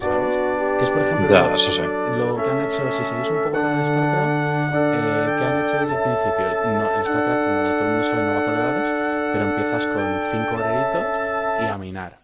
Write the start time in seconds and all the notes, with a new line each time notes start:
0.00 B3 D4 F#4 D5
0.58 G4
1.16 F#3 A4
2.34 A3 C#4 E5
3.53 D3 D4 F#5
4.70 D4 A4 D5
5.27 G5
5.88 C#4 E5 A5
7.04 D4 D5 F#5
9.97 G5
10.54 C#4 E5 A5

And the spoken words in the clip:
¿sabes? Que es, por ejemplo, lo, que han hecho, si seguís un poco lo del StarCraft, eh, que han hecho desde el principio. No, el StarCraft, como todo el mundo sabe, no va por edades, pero empiezas con cinco obreritos y a minar.